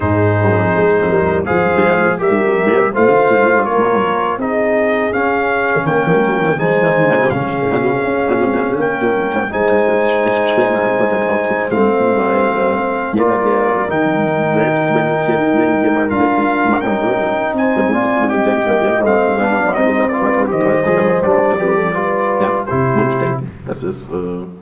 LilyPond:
<<
  \new Staff \with { instrumentName = "trumpet" } { \time 4/4 \tempo 4 = 82 c''2 f''4 e''4 | f''4 cis''4 dis''4 f''4 | g''4 gis''4 f''2 | g''4 gis''2. |
f''2 d''4 g''4~ | g''2 f''4 g''4 | gis''4 g''4 f''4 dis''8 d''8 | dis''4 d''2 c''4 | }
  \new Staff \with { instrumentName = "horn" } { \time 4/4 gis'4. ais'8 c''4 ais'4 | c''4 ais'4 gis'2 | ais'4 c''4 gis'2 | ais'4 c''2.~ |
c''2 ais'2~ | ais'1 | c''8 d''8 dis''4. d''8 c''8 b'8 | c''4. b'16 a'16 b'4 g'4 | }
  \new Staff \with { instrumentName = "trombone" } { \time 4/4 dis'2 gis'4 g'4 | f'2 dis'4 cis'4~ | cis'4 dis'4 cis'2~ | cis'4 dis'2. |
c'2 f'4 dis'4~ | dis'2 f'4 dis'4~ | dis'8 f'8 g'4 c'8 d'8 dis'8 f'8 | g'8 gis'8 d'8 g'8 f'4 e'4 | }
  \new Staff \with { instrumentName = "tuba" } { \time 4/4 gis,4 gis8 g8 f4 g4 | a4 ais4 c'4 cis'4 | ais4 gis4 cis4 cis'8 c'8 | ais4 gis2. |
a2 ais4 dis4~ | dis4 dis'4 d'4 cis'4 | c'4. ais8 a8 b8 c'4 | dis8 f8 g2 c4 | }
>>